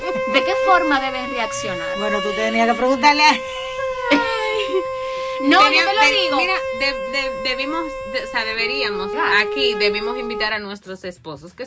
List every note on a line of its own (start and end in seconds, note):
0.00 0.94 C5
0.94 2.84 C#5
2.85 8.57 C5
8.57 10.48 G#4